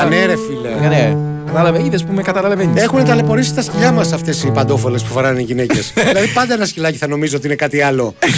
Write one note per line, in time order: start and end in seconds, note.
0.00 0.74 A3
0.75 1.48 D3
1.48 2.21 E3
2.21 2.58 F#3
2.59 2.95 E3
2.95 3.69 D3
3.71 4.41 E3
4.41 5.16 A2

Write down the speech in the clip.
Α, ναι, ρε φίλε. Ναι, ναι. Κατάλαβε, είδες που με καταλαβαίνεις. Έχουν ταλαιπωρήσει τα σκυλιά μας αυτές οι παντόφολες που φοράνε οι γυναίκες. δηλαδή πάντα ένα σκυλάκι θα νομίζω ότι είναι κάτι άλλο.